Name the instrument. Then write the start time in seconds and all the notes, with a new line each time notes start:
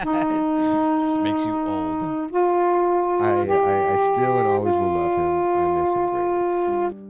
saxophone
0.02 D#4
2.30 F4
3.46 G4
4.59 F4